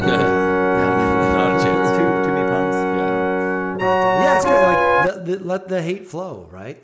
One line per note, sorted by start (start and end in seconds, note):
0.00 4.42 F#3
0.00 3.80 C#4
0.00 3.78 A#4
0.00 3.78 F#5
3.78 4.43 F#4
3.78 4.71 C#5
3.78 4.41 A#5
4.42 5.05 C#4
4.42 5.06 F4
4.42 5.07 G#5
4.71 5.03 B4